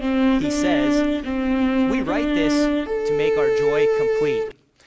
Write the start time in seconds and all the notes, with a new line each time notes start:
0.00 C4
0.41 D4
1.23 C4
2.06 D4
2.86 A4